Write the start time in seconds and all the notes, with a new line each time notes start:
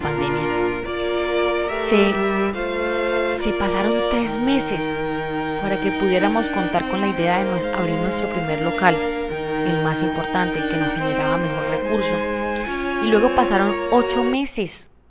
0.00 A#2 D4 F4 A#4
0.83 A#3 F4 A#4 D5
1.68 A3 G4 E5
2.13 G3
2.53 A3 F4 C5 F5
3.38 A#3 A#4 D5
4.22 D#3 D#4 G5
5.91 D#4
6.34 D4
6.74 C4 C5
7.18 A#3
7.60 G#3 F5
8.44 A#3 D4 A#4
9.29 D#3 D#4 G5
10.13 D#4
10.55 D4
10.98 C4 C5
11.40 A#3
11.81 G#3 G#5
12.65 C#4 F4 C#5
13.09 C4
13.52 A#3 A#5
13.95 F#4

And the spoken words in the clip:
pandemia. Se, se pasaron tres meses para que pudiéramos contar con la idea de abrir nuestro primer local, el más importante, el que nos generaba mejor recurso. Y luego pasaron ocho meses